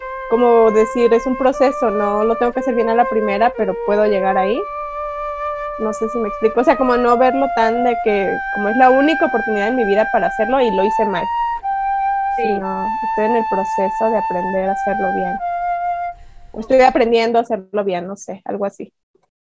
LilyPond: \new Staff \with { instrumentName = "flute" } { \time 4/4 \tempo 4 = 119 c''2. d''4~ | d''4 c''2 ais'4 | c''4 d''2.~ | d''4 dis''4 f''2 |
g''1~ | g''4 a''4 ais''4 g''4~ | g''4 a''2.~ | a''4 g''4. f''4. | }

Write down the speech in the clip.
como decir, es un proceso, no lo tengo que hacer bien a la primera, pero puedo llegar ahí no sé si me explico, o sea, como no verlo tan de que como es la única oportunidad en mi vida para hacerlo y lo hice mal. Sí. no estoy en el proceso de aprender a hacerlo bien. Estoy aprendiendo a hacerlo bien, no sé, algo así.